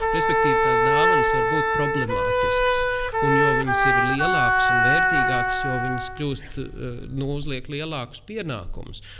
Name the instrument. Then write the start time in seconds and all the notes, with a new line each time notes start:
oboe
0.00 A4
2.08 B4
3.12 A4
3.66 G4
4.18 F#4